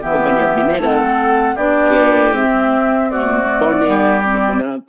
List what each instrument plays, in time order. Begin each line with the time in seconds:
0.00 bassoon E3, clarinet B3, oboe G4, flute E5
0.77 bassoon A3, clarinet C4, oboe A4, flute F#5
1.55 bassoon B3, clarinet D4, oboe G4, flute D5
2.31 bassoon C4, clarinet C4, flute E5
3.10 clarinet A3, oboe F#4, flute D5
3.83 bassoon G3, clarinet B3, oboe G4
4.23 clarinet C4